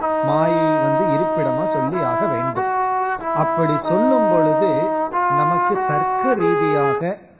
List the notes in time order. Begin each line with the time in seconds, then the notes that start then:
0.00 D#4
1.91 E4
2.55 F#4
3.19 E4
3.83 D#4
5.12 F4
5.74 F#4
6.39 G#4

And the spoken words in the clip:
மாயை வந்து இருப்பிடமா சொல்லி ஆக வேண்டும். அப்படி சொல்லும் பொழுது நமக்கு தர்க்க ரீதியாக